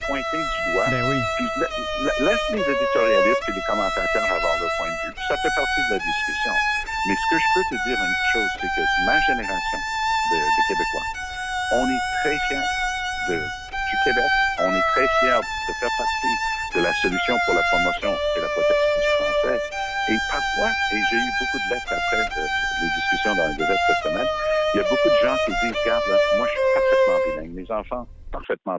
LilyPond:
\new Staff \with { instrumentName = "violin" } { \time 4/4 \tempo 4 = 70 e''2 dis''4 cis''4 | e''2 fis''4 gis''4 | a''4 fis''4 g''4 a''4~ | a''4 fis''2. |
g''4 e''4 a''4. gis''8 | f''4 d''2 g''4~ | g''4. f''8 g''4. f''8 | dis''4 d''8 dis''16 f''16 d''4 c''4 | }